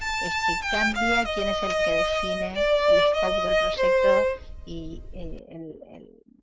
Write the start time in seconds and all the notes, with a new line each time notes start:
0.00 A5
0.61 G5
0.95 F5
1.24 D#5
2.55 D5
3.13 D#5
3.76 C5